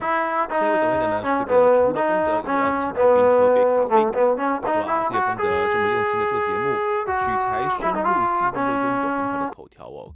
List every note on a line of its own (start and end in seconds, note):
0.00 0.49 E4
0.50 1.23 D#4
1.23 1.47 C#4
1.47 1.94 B3
1.94 2.43 D#4
2.45 2.94 C#4
2.95 3.88 B3
3.88 4.13 A3
4.14 4.37 B3
4.37 4.61 C#4
4.66 4.86 D#4
4.86 5.11 E4
5.13 5.37 F#4
5.38 7.06 G#4
7.06 7.80 F#4
7.81 7.94 E4
7.94 8.04 D#4
8.04 8.53 F4
8.55 9.52 C#4